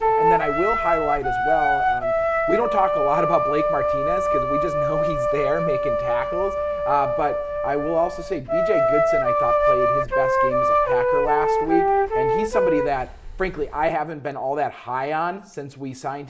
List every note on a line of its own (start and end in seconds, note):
0.00 0.39 A4
0.39 1.20 E5
1.22 2.00 F#5
2.00 2.60 E5
2.60 8.44 D5
8.47 9.24 E5
9.24 10.04 D5
10.11 10.50 C5
10.50 10.86 D5
10.86 11.26 B4
11.26 11.66 A4
11.67 12.07 G4
12.10 12.50 A4
12.51 12.91 B4